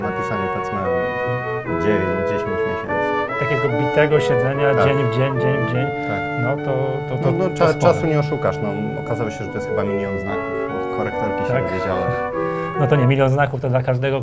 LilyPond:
<<
  \new Staff \with { instrumentName = "trumpet" } { \time 4/4 \tempo 4 = 146 cis''2 dis''2 | b'2 cis''4 d''4 | e''4 fis''4 e''8 d''8 cis''4~ | cis''4 d''4 f''2 |
fis''1~ | fis''1 | e''2 fis''2 | e''4 d''4 cis''2 | }
  \new Staff \with { instrumentName = "horn" } { \time 4/4 ais'2 b'4. a'8 | gis'4 b'4 a'4 gis'4 | a'2 b'4 a'4~ | a'1~ |
a'1~ | a'2. b'4~ | b'4 a'8 g'8 fis'4 b'4~ | b'8 ais'8 b'2 ais'4 | }
  \new Staff \with { instrumentName = "trombone" } { \time 4/4 fis'1 | e'2. d'4 | e'4 d'4 b4 e'4~ | e'4 a4 d'2~ |
d'1~ | d'1~ | d'4 cis'2 d'4 | e'4 fis'4 g'4 fis'8 e'8 | }
  \new Staff \with { instrumentName = "tuba" } { \time 4/4 fis2 b4 b,4 | e4 gis4 a4 b4 | cis'4 d'4 gis4 a4~ | a4 f8 e8 d2~ |
d1~ | d2 d'8 cis'8 b8 a8 | g4 a4 ais4 b4 | cis'4 b4 e4 fis4 | }
>>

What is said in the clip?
napisanie powiedzmy 9-10 miesięcy. Takiego bitego siedzenia Tak. dzień w dzień, dzień w dzień, Tak. no to, to, to, No, no, to czasu nie oszukasz. No, okazało się, że to jest chyba milion znaków. Od korektorki się Tak? dowiedziałem. No to nie, milion znaków to dla każdego,